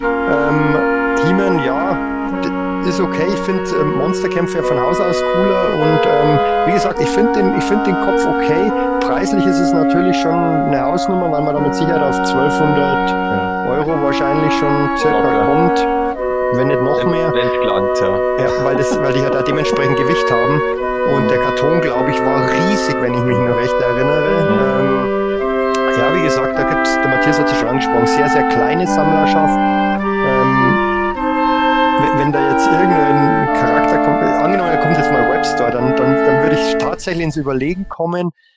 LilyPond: <<
  \new Staff \with { instrumentName = "flute" } { \time 4/4 \tempo 4 = 52 ais'2 cis''2 | dis''4 f''4 fis''2 | f''2 fis''2 | gis''4 fis''4 dis''2~ |
dis''4 cis''4 dis''2 | d''2 e''2 | fis''4 g''4 ais''4 a''4 | g''4 f''2 e''4 | }
  \new Staff \with { instrumentName = "oboe" } { \time 4/4 f'2 ais'2 | b'2 ais'2 | gis'2 ais'2 | cis''2 b'2~ |
b'4 cis''4 b'4 a'4 | b'2 c''4 g'4 | a'4 b'8 c''8 d''4 c''4 | ais'8 a'4. gis'4 a'4 | }
  \new Staff \with { instrumentName = "clarinet" } { \time 4/4 cis'2. fis'4~ | fis'4 gis'4 cis'2~ | cis'1 | e'4 cis'4 fis'2~ |
fis'1~ | fis'4 g'2 e'8 d'8 | c'4 d'4 g'8 f'8 dis'4 | e'4 a4 b4 cis'4 | }
  \new Staff \with { instrumentName = "bassoon" } { \time 4/4 ais4. gis8 fis2 | b4 ais8 gis8 ais8 gis8 ais8 b8 | cis'4 cis4 fis2 | cis'4 ais4 b2~ |
b4 ais4 b4 c'4 | b4 g4 c'4. b8 | a4 g2 c'4 | cis'4 d'4 d4 a4 | }
>>